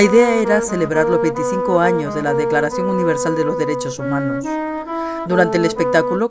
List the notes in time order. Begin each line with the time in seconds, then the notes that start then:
0.00 B3
0.43 A#3
0.67 G#3
0.92 A#3
1.33 B3
1.81 A#3
2.03 G#3
2.25 A#3
2.69 B3
3.98 C#4
4.43 D#4
4.85 E4
5.28 A3
5.74 B3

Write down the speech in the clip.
idea era celebrar los 25 años de la Declaración Universal de los Derechos Humanos. Durante el espectáculo,